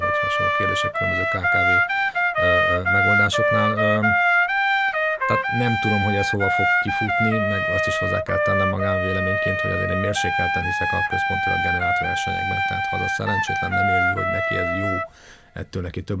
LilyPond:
\new Staff \with { instrumentName = "trumpet" } { \time 4/4 \tempo 4 = 127 d''2 e''4 f''4 | g''8 f''8 dis''4 f''4 d''4 | dis''8 f''4 g''4 dis''8 c''8 g''8~ | g''4. f''4 g''8 f''8 dis''8~ |
dis''4. d''4 dis''4.~ | dis''4. g''4 gis''4 g''8~ | g''4 f''8 g''2~ g''8 | a''8 g''8 f''4 e''2 | }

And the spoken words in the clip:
vagy hasonló kérdések különböző KKV ö, ö, megoldásoknál. Ö, tehát nem tudom, hogy ez hova fog kifutni, meg azt is hozzá kell tennem magán véleményként, hogy azért én mérsékelten hiszek a központilag generált versenyekben. Tehát ha az a szerencsétlen nem érzi, hogy neki ez jó, ettől neki több